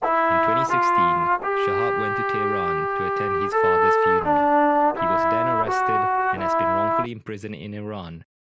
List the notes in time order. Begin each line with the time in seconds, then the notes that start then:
0.03 E4
0.69 F4
1.42 G4
3.52 A4
4.24 D4
4.95 E4
5.66 F#4
6.37 E4